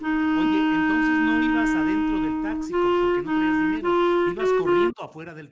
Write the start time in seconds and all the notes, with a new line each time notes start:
0.00 D#4
2.69 F4
3.24 D#4
3.81 F4
4.36 F#4
4.63 F4